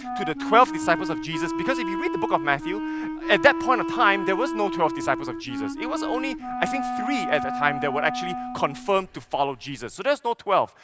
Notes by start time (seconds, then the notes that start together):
0.00 B3
0.34 C#4
0.62 D#4
1.29 E4
2.56 D#4
3.19 E4
5.44 C#4
5.73 D#4
6.38 B3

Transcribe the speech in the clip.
to the 12 disciples of Jesus because if you read the book of Matthew, at that point of time, there was no 12 disciples of Jesus. It was only, I think, three at the time that were actually confirmed to follow Jesus. So there's no 12.